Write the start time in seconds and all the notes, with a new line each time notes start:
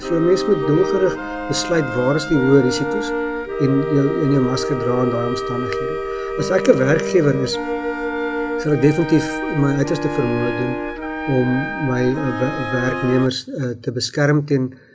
0.00 C4 D#4 G4 D#5
0.60 A#3
1.14 G#3 C5 F5
2.31 A#3 D4 A#4
3.44 D#3 G4 D#5
6.36 G3
7.50 A#3 D4 F5
8.64 D#4 G5
9.78 D4 F4
9.85 G#5
10.95 D#4 G5
12.13 C4 D#5 G#5
12.68 F4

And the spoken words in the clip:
So 'n mens moet doelgerig besluit waar is die hoë risiko's en jou in jou masker dra in daai omstandighede. As ek 'n werkgewer is, sal ek definitief my uiterste vermoë doen om my uh, werknemers uh, te beskerm teen